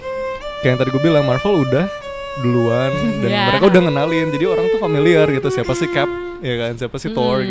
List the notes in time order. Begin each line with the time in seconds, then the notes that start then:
0.00 C5
0.41 D5
2.01 C#5
3.64 B4
4.42 A4
4.83 G#4
5.43 F#4
5.64 F4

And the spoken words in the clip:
kayak yang tadi gue bilang Marvel udah duluan dan Ya. mereka udah ngenalin jadi orang tuh familiar gitu siapa sih Cap ya kan siapa sih Thor Hmm.